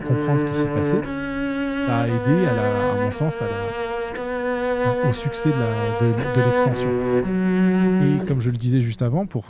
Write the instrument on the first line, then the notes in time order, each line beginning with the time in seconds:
cello
0.00 D3
1.04 C#4
2.08 B3
3.11 A#3
4.16 B3
5.14 A#3
6.23 B3
6.71 B2
7.23 F#3